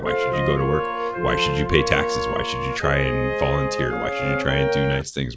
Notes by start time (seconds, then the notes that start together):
0.00 A3 F4 C5 F5
0.30 F3 D#5
0.57 A#3 A#4 C#5
1.13 F3 A4 C5
1.68 A#3 A#4 C#5
2.78 G#3 G#4 C5 D#5
3.89 C#4 C#5 F5
4.21 C4
4.46 A#3 A#4 G5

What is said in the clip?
Why should you go to work? Why should you pay taxes? Why should you try and volunteer? Why should you try and do nice things?